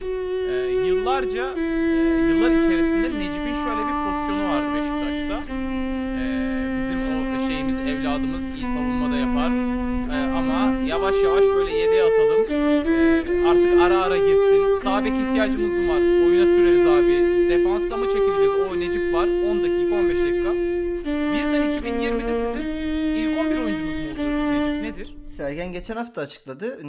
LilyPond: \new Staff \with { instrumentName = "viola" } { \time 4/4 \tempo 4 = 77 fis'2 e'2 | d'2. c'4~ | c'2. b4~ | b4 c'4 g'4 a'4 |
d'8 e'8 f'4 g'4 c'4 | f'2. g'4 | f'2. d'4 | ais4 dis'2 d'4 | }